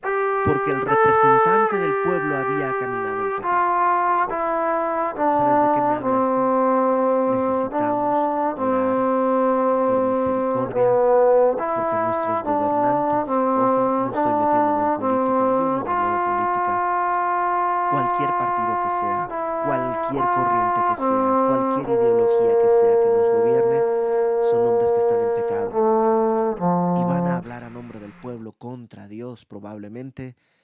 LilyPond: \new Staff \with { instrumentName = "trombone" } { \time 4/4 \tempo 4 = 70 g'4 a'4 g'2 | f'4 e'4 d'4 c'4~ | c'4 d'4 c'2~ | c'8 b4 e'4 d'4 c'8~ |
c'8 d'4 c'4 f'4.~ | f'2~ f'8 e'4 f'8~ | f'8 c'4 ais2~ ais8~ | ais2 a4 f4 | }